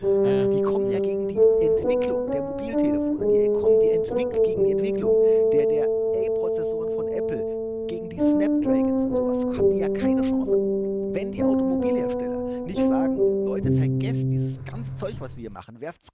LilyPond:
\new Staff \with { instrumentName = "tuba" } { \time 4/4 \tempo 4 = 132 g2. a4 | b4 cis'4 d'4 gis4 | a4 b8 a8 g4 a4~ | a1~ |
a2 d'4 c'4 | b4 g4 c'4 g4~ | g4 c'4 b2 | c'4 g4 c2 | }